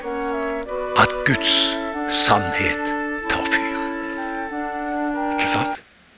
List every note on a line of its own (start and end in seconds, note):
0.00 0.66 A#3
0.00 0.65 C#4
0.00 0.64 C#5
0.00 0.32 F#5
0.32 0.63 E5
0.64 1.31 B3
0.64 1.29 F#4
0.64 1.28 B4
0.64 1.28 D5
1.28 1.93 C#4
1.28 1.92 E4
1.28 5.11 A4
1.28 1.92 E5
1.92 3.20 D4
1.92 3.21 D4
1.92 2.56 F#5
2.57 4.16 A5
3.21 4.50 C#4
3.21 4.48 E4
4.16 4.48 G5
4.49 5.75 D4
4.49 5.12 F#5
5.13 5.75 A#4
5.13 5.75 G5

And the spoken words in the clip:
At Guds sannhet tar fyr. Ikke sant?